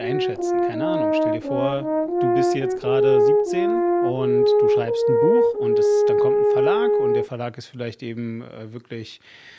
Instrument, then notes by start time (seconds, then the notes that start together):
horn
0.00 F#4
0.37 F4
0.71 D#4
1.42 C#4
1.77 D#4
2.07 F4
2.60 F#4
2.82 G#4
3.45 F4
4.15 G#4
4.86 A#4
5.54 G#4